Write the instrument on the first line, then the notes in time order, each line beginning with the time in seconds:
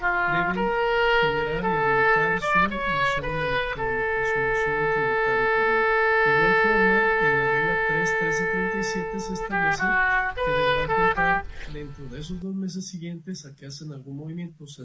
oboe
0.00 F4
0.56 A#4
1.62 A4
2.41 D5
2.70 C#5
3.22 B4
3.77 A4
9.50 G4
9.78 F#4
10.36 B4
10.88 A4
11.15 G4